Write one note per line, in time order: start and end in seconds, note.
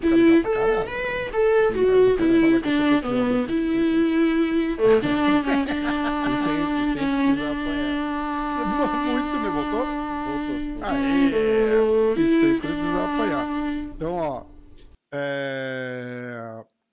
0.02 0.44 E4
0.44 0.86 A4
0.86 1.30 B4
1.32 1.74 A4
1.74 2.17 F#4
2.18 2.61 E4
2.64 3.02 D4
3.02 3.46 B3
3.48 4.78 E4
4.78 5.00 A3
5.02 5.43 D4
5.43 5.65 C#4
5.67 6.97 D4
6.97 7.36 C#4
7.36 10.83 D4
10.88 11.31 C#4
11.31 12.16 A3
12.16 12.59 E4
12.62 13.92 D4